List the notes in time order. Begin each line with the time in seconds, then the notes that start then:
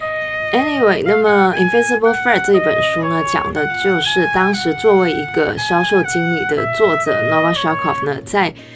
0.00 D#5
1.05 F5
1.25 F#5
1.51 G#5
2.03 F#5
2.53 D#5
3.02 C#5
3.54 F#5
4.05 G#5
4.53 F#5
5.56 G#5
6.04 F#5
6.56 E5
7.06 D#5
7.55 C#5